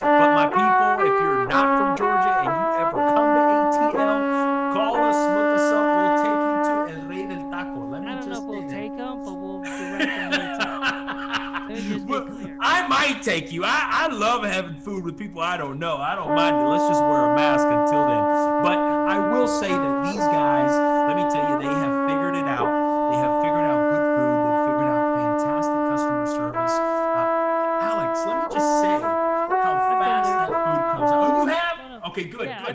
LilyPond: \new Staff \with { instrumentName = "trombone" } { \time 4/4 \tempo 4 = 61 d'8 fis'8 g'8 cis'8 fis'8 e'8 d'4 | cis'4 d'2 cis'4~ | cis'1~ | cis'1~ |
cis'8 d'2.~ d'8 | cis'8 d'4. cis'4 d'4~ | d'2. e'4~ | e'4 d'8 e'8 fis'4 e'8 d'8 | }